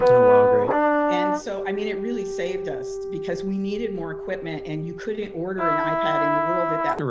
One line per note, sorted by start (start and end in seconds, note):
0.00 0.66 B3
0.71 1.40 D4
1.40 5.58 G4
5.58 6.97 E4